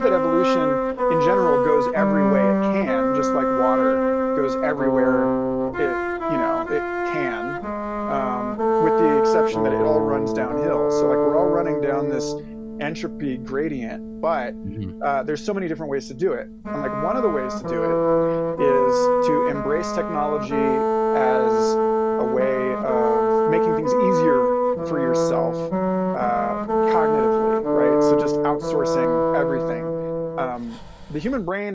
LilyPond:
\new Staff \with { instrumentName = "bassoon" } { \time 4/4 \tempo 4 = 63 c'4 b4 g4 c'4~ | c'4 c4 f'8 e'8 f'4 | gis4 a4 a,4 d4~ | d4 a2.~ |
a4. gis4 e4 b8~ | b8 gis4 a2 gis8 | a4 b4 e4 fis8 gis8 | a4 d4 e2 | }